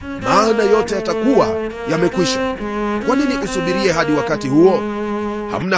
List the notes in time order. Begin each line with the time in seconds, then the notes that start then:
0.01 C#4
0.22 C4
0.44 A#3
0.88 A3
1.70 A#3
2.12 C4
2.59 G#3
3.01 C#4
3.45 C4
3.89 A#3
4.31 G#3